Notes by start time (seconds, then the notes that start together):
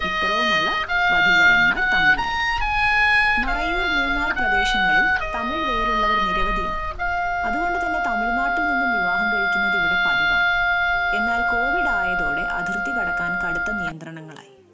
0.00 D#5
0.88 F5
1.75 F#5
2.17 A#5
2.60 G#5
3.47 F5
4.35 F#5
5.20 D#5
6.98 F5